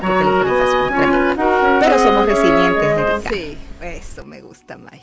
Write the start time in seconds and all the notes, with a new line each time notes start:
0.00 F#3 F#4 C#5 A#5
0.25 A#4
0.43 B3 D#5 G#5
0.89 C#4 F4 C#5
1.12 B4
1.35 D#4 F#4 A#4 F#5
1.61 C#4
1.82 C4 G#4 D#5
2.27 C#4 C#5 E5
2.73 G#3 D#5
2.96 C5